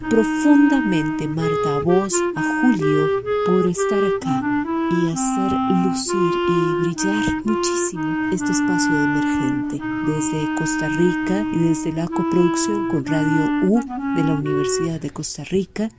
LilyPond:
\new Staff \with { instrumentName = "clarinet" } { \time 4/4 \tempo 4 = 129 dis'2. gis'4 | g'8 f'8 dis'4 g'4 gis'4 | g'4 c'8 d'8 e'4 c'4~ | c'4 f'2 dis'4 |
f'4 dis'4 d'2~ | d'4 dis'2.~ | dis'2 e'2 | d'4. cis'16 b16 cis'4 fis'4 | }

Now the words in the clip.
profundamente Marta a vos, a Julio, por estar acá y hacer lucir y brillar muchísimo este espacio emergente desde Costa Rica y desde la coproducción con Radio U de la Universidad de Costa Rica.